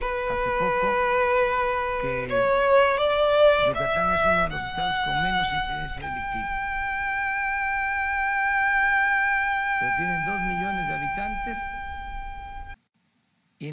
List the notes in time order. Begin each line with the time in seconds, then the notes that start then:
0.01 B4
2.29 C#5
2.97 D5
3.74 E5
4.50 F#5
6.01 G5